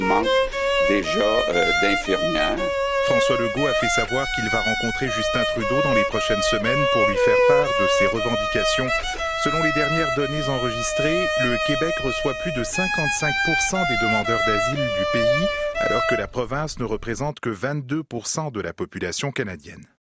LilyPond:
\new Staff \with { instrumentName = "violin" } { \time 4/4 \tempo 4 = 118 ais'8 c''8 cis''4 dis''4 f''4 | dis''4 cis''2 dis''8 f''8 | fis''2 dis''4 cis''4 | dis''4 cis''4 b'4 cis''4 |
dis''4. e''16 fis''16 e''2 | dis''1~ | dis''4 gis''4 g''4 f''4 | e''4 d''2 e''4 | }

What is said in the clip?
manque déjà euh, d'infirmières. François Legault a fait savoir qu'il va rencontrer Justin Trudeau dans les prochaines semaines pour lui faire part de ses revendications. Selon les dernières données enregistrées, le Québec reçoit plus de 55% des demandeurs d'asile du pays, alors que la province ne représente que 22% de la population canadienne.